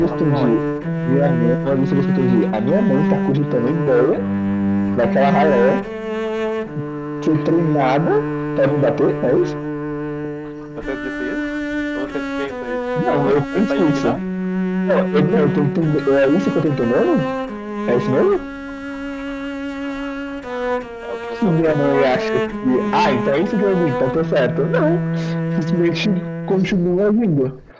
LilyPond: \new Staff \with { instrumentName = "cello" } { \time 4/4 \tempo 4 = 72 d4 e4 fis4 g4 | d4 g,4 g4 a4 | d1~ | d4 d'4. cis'8 b4 |
cis'4 fis2 cis'4 | c'4 gis4 cis'2~ | cis'8 b8 ais4 b8 a8 gis4 | b4 e2. | }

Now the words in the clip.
ver se entendi. Minha mãe, deixa eu ver se entendi. A minha mãe tá cogitando ideia daquela ralé ser treinada pra me bater, é isso? Você disse isso? Ou você pensa isso? Não, eu penso tá isso. Não, eu, não, eu tô entendendo. É isso que eu tô entendendo? É isso mesmo? É o que você. Se minha mãe acha que. Ah, então é isso que eu vi, então tô certo. Não. Simplesmente continua agindo.